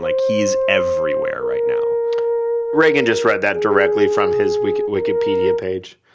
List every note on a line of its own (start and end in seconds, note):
0.00 1.39 C5
1.39 3.50 A#4
3.50 4.91 G#4
4.93 5.62 A#4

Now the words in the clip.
Like he's everywhere right now. Reagan just read that directly from his Wiki- Wikipedia page.